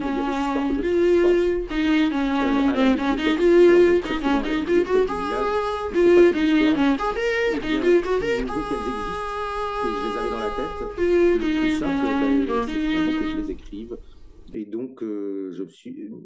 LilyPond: \new Staff \with { instrumentName = "viola" } { \time 4/4 \tempo 4 = 142 cis'2 f'2 | dis'4 cis'4. c'8 cis'8 dis'8 | f'4. dis'8 cis'8 dis'8 f'8 fis'8 | gis'2 f'4 dis'4 |
cis'8 gis'8 ais'4 dis'8 f'8 fis'8 ais'8 | gis'1~ | gis'2 f'4 dis'4 | cis'4. ais8 dis'2 | }